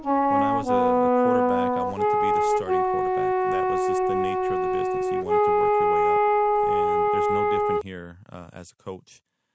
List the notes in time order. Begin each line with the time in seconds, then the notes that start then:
0.00 C#4
0.63 B3
1.96 G#4
2.63 F#4
5.24 G#4